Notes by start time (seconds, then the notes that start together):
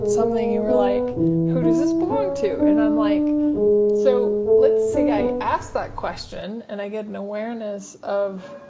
0.00 G#3
0.18 A#3
0.67 B3
1.16 E3
1.61 E4
2.10 C#4
2.58 D4
3.55 G#3
4.45 A3
4.93 D4
5.18 B3